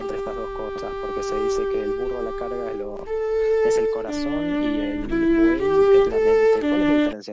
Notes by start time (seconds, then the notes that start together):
0.00 G4
3.06 A4
4.07 D4
5.10 E4
5.59 G4
6.10 A4
6.61 D4